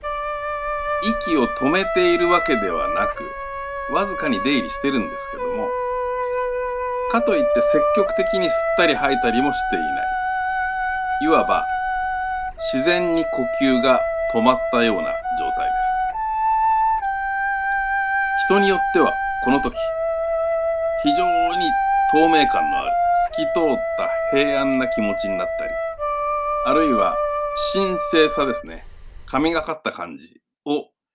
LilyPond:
\new Staff \with { instrumentName = "flute" } { \time 4/4 \tempo 4 = 67 d''2 e''4 d''8 cis''8~ | cis''2 b'2 | d''4 e''4 fis''2~ | fis''2 e''2~ |
e''4 fis''4 a''4 g''4~ | g''2 e''4. f''8 | g''4. f''8 e''2~ | e''4 d''2. | }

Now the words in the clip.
息を止めているわけではなく、わずかに出入りしてるんですけども、かといって積極的に吸ったり吐いたりもしていない。いわば自然に呼吸が止まったような状態です。人によってはこの時、非常に透明感のある透き通った平安な気持ちになったり、あるいは神聖さですね、神がかった感じを